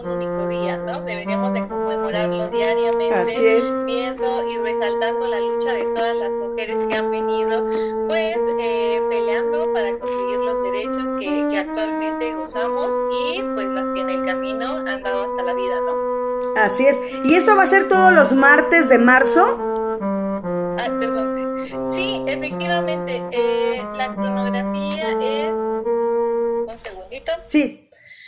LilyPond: \new Staff \with { instrumentName = "bassoon" } { \time 4/4 \tempo 4 = 72 f4. g8 a8 f8 ais4 | c'4 ais2. | a2 ais2 | b4 c'8 d'8 dis'4 b4 |
c'2 b2~ | b8 c'4 g8 b8 c'8 ais8 a8 | g8 f8 c'4 c4 f4 | ais8 gis8 g4 a4 ais4 | }